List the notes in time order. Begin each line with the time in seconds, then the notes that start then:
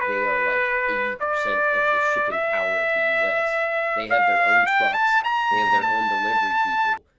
0.00 B4
1.19 D5
2.31 E5
4.09 F5
4.66 G5
4.93 A5
5.23 A#5
5.81 A5